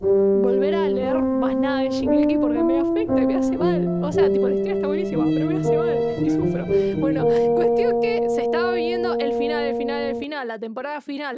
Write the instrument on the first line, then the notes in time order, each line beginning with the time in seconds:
tuba
0.01 G3
1.01 C4
2.05 D4
2.55 E4
3.08 C4
3.58 F3
4.12 G3
5.11 D#3
5.64 A#3
6.17 D#3
6.41 F3
6.68 G3
6.93 D#3
7.19 A#3